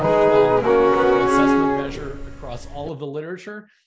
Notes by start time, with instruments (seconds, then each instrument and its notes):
0.00 double bass G#3, trombone D#4, violin G#4, flute B4
0.62 double bass A#3, trombone C#4, violin F#4, flute A#4
0.94 double bass B3
1.25 double bass C#4, flute G#4